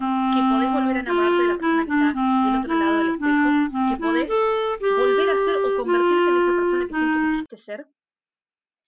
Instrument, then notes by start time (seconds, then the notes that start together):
clarinet
0.00 C4
1.05 F4
1.59 E4
1.86 D4
2.12 C4
2.65 E4
3.18 D4
3.70 C4
3.98 E4
4.26 A4
4.80 G4
5.84 F4
6.89 D#4